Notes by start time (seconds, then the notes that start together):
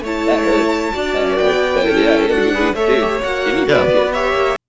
0.00 A3 E4 C#5 A5
0.92 D4 F#4 D5
1.16 C#4
1.37 B3 G5
1.82 C#4 E4 A4
2.29 D4 F#4 F#5
2.53 G#4 B4
2.73 A3 A4 C#5 E5
3.00 G4
3.22 A#3 F#4 F#5
3.67 B3 B4 D5
4.12 G4 C#5 E5
4.32 A#3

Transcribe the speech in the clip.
that hurts. That hurts. But yeah, he had a good week. Dude, Jimmy Yeah. Buckets.